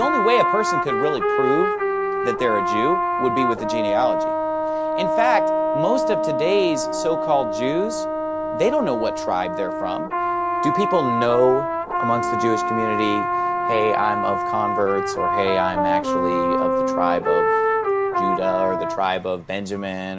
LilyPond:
\new Staff \with { instrumentName = "trombone" } { \time 4/4 \tempo 4 = 101 f'4. g'8 gis'4 g'4 | f'2 dis'2~ | dis'1~ | dis'1~ |
dis'4 f'2 e'4 | f'1~ | f'4 g'8 f'8 e'8 d'8 c'4~ | c'4 a'4 g'8 f'8 e'4 | }